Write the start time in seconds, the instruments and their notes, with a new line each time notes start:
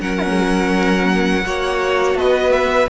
0.00 cello F#3, viola C#4, violin A#4 F#5
1.42 cello A#3, viola F#4, violin C#5
2.15 cello B3, violin B4 D#5
2.52 violin E5